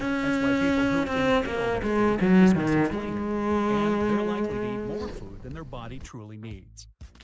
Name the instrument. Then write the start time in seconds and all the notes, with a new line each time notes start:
cello
0.00 C#4
1.07 C4
1.45 A#3
1.82 G#3
2.20 F#3
2.55 D#3
2.90 G#3